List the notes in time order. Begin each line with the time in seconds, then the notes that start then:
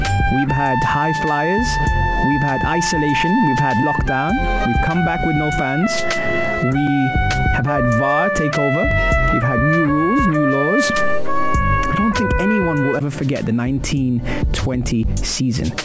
0.00 G5
0.48 A5
4.06 G5
4.95 F#5
5.82 E5
6.74 F#5
7.65 D5
8.52 E5
9.42 D5
9.87 C#5
10.32 D5
11.26 C#5
12.12 B4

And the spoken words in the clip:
we've had high flyers, we've had isolation, we've had lockdown, we've come back with no fans, we have had VAR take over, we've had new rules, new laws. Don't think anyone will ever forget the 1920 season.